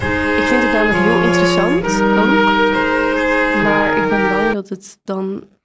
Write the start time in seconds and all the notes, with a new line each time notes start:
0.00 G#3 D#4 G#4 C5
0.90 F3 F4 C#5
1.82 G3 D#4 A#4
2.73 G#3 C5
3.15 G#4
3.61 D#3 A#4
4.09 G4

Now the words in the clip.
ik vind het namelijk heel interessant ook. Maar ik ben bang dat het dan